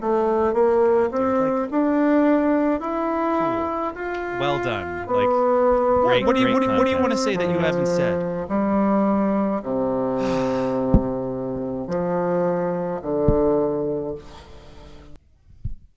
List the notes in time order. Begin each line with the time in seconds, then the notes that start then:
0.00 A3
0.53 A#3
1.11 C4
1.70 D4
2.79 E4
3.95 F4
5.07 B3
6.20 C4
7.33 F3
8.48 G3
9.62 C3
11.87 F3
13.01 D3